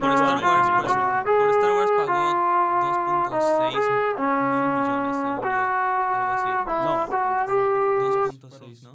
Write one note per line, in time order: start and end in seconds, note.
0.00 0.41 C#4
0.41 0.83 F4
0.86 1.25 F#4
1.25 2.07 G#4
2.07 3.31 F4
3.31 3.72 D#4
3.73 4.15 G#4
4.16 5.41 C#4
5.43 6.66 F#4
6.66 7.08 E4
7.11 7.48 F#4
7.48 8.30 G4